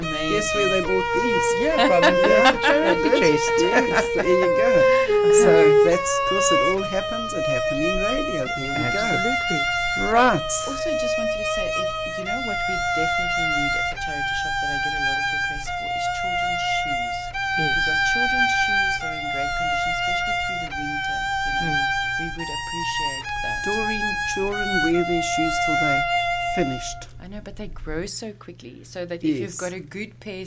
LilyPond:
\new Staff \with { instrumentName = "violin" } { \time 4/4 \tempo 4 = 71 dis''4 ais'4 c''4 ais'4~ | ais'4 c''4 gis'4 cis''4 | dis''2 f''2 | dis''2~ dis''8 f''4.~ |
f''8 g''2 f''4.~ | f''8 g''2 f''4.~ | f''8 g''2 ais''4 gis''8~ | gis''4 fis''8 f''2~ f''8 | }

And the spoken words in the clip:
amazing. guess where they bought these. yeah, probably Yeah, the charity they chest. yes, there you go. So that's, of course, it all happens. It happened in radio. There we go. Absolutely. Right. Also, just wanted to say, if you know what we definitely need at the charity shop that I get a lot of requests for is children's shoes. Yes. If you got children's shoes that are in great condition, especially through the winter, you know, Mm. we would appreciate that. Doreen, children wear their shoes till they finished. I know, but they grow so quickly, so that if you've got a good pair